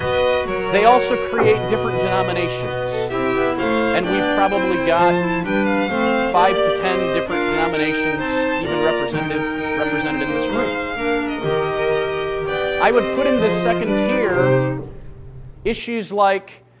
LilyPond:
<<
  \new Staff \with { instrumentName = "violin" } { \time 4/4 \tempo 4 = 130 dis''4 cis''2 dis''4~ | dis''2~ dis''8. e''4 f''16~ | f''8. g''2 a''4 g''16~ | g''16 f''4. d''4 dis''4 f''16~ |
f''8. g''4 a''4 ais''4 g''16~ | g''2~ g''8. f''4~ f''16~ | f''8 dis''2~ dis''8 g''4 | dis''8 d''8 dis''4 d''4 c''4 | }
  \new Staff \with { instrumentName = "violin" } { \time 4/4 b'4 ais'4.~ ais'16 b'4~ b'16~ | b'2~ b'16 a'8 g'4 c''16~ | c''8. d''4 c''2 b'16~ | b'8. c''4 d''4 c''4 ais'16~ |
ais'4.~ ais'16 c''4 d''4 ais'16~ | ais'4.~ ais'16 c''2 ais'16~ | ais'2. d''4 | c''2 b'4 g'4 | }
  \new Staff \with { instrumentName = "clarinet" } { \time 4/4 fis'1~ | fis'2~ fis'8. e'4~ e'16~ | e'8. d'4 e'4 f'8 e'8 d'16~ | d'8. c'4 g'2 f'16~ |
f'8. dis'2 f'4 dis'16~ | dis'2.~ dis'8. d'16~ | d'8. g'2.~ g'16~ | g'4 gis'8 f'8 d'8 dis'16 f'16 dis'4 | }
  \new Staff \with { instrumentName = "double bass" } { \time 4/4 b4 fis2 b,4~ | b,4.~ b,16 b4 c'8 b8 a16~ | a8. b4 c'4 f4 g16~ | g8. a4 ais4 c'4 d'16~ |
d'8. dis'4 c'4 ais4 dis16~ | dis8. dis'8 d'8 c'8 ais8 gis4 ais16~ | ais8. dis2~ dis16 b4 | c'4 f4 g4 c4 | }
>>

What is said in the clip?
They also create different denominations. And we've probably got five to ten different denominations, even representative, represented in this room. I would put in this second tier issues like